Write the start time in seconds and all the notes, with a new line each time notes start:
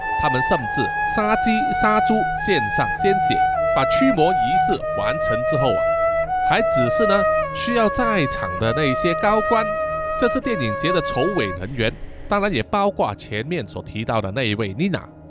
0.00 A5
0.61 G#5
1.20 F#5
2.37 G#5
2.97 F#5
3.55 E5
4.16 F#5
4.78 D#5
5.66 E5
6.26 F#5
6.56 E5
6.85 D#5
7.42 C#5
8.63 D#5
10.42 C#5